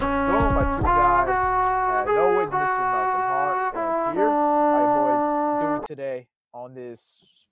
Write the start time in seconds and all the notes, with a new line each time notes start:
0.00 C#4
0.86 F4
1.26 F#4
2.06 G#4
2.51 F#4
3.74 E4
4.15 D4